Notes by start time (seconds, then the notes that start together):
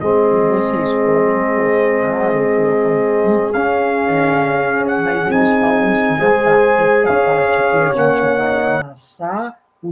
0.00 G#3 C4 G#4 D#5
3.53 C#4 F5
4.87 F#5
5.28 C4 D#4 G#5
6.19 G#3 G#4 C5
7.05 C#4 C#5 F5
7.94 A#3 C#4 F#5
8.37 D#4